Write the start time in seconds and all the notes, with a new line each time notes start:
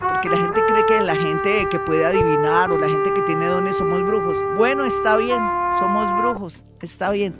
0.01 F#4
0.26 G4
0.53 A4
1.07 G4
2.12 A4
2.65 G4
5.29 F4